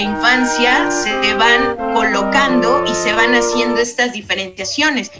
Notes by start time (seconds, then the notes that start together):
0.00 D#3 D#4 A#4 G5
0.39 D#4
0.69 D4 F4
1.08 C4 G4 D#5
1.39 A#3 D5
1.75 A3 C4 C5 F5
2.10 G3 A#4 D#5
2.44 F3 F4 A4 D5
2.80 D#5
3.14 A#3 A#4 D5
3.49 A4